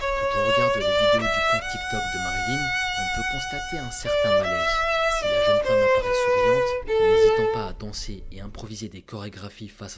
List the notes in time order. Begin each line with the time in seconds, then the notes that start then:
0.00 C#5
0.80 D5
1.21 E5
1.61 F#5
4.05 D5
4.43 E5
5.22 D5
5.64 C5
6.02 B4
6.87 A4